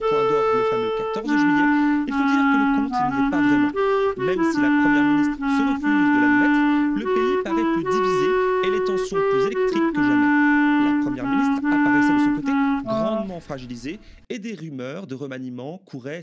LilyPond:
\new Staff \with { instrumentName = "clarinet" } { \time 4/4 \tempo 4 = 145 a'2. d'4~ | d'4 cis'2 b8 cis'8 | d'4 g'4 fis'8 e'8 d'4~ | d'4 cis'4 d'2~ |
d'4 fis'4 e'4 fis'4~ | fis'2 g'4 fis'8 e'8 | d'2. cis'4 | d'2 cis'4 a4 | }